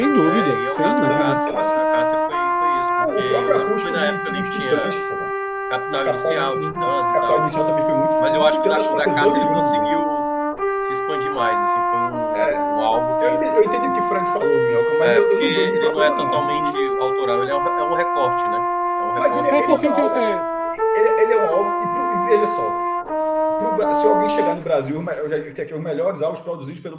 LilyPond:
\new Staff \with { instrumentName = "trombone" } { \time 4/4 \tempo 4 = 78 g'4 d'4 dis'4 f'4 | g'1~ | g'8. f'4 dis'2 d'16~ | d'4.~ d'16 g'4 f'4 dis'16~ |
dis'16 d'8 dis'4 f'4 ais'4~ ais'16~ | ais'8. f'4 g'4 f'4~ f'16~ | f'4.~ f'16 e'4~ e'16 a'4 | f'2 dis'4 d'4 | }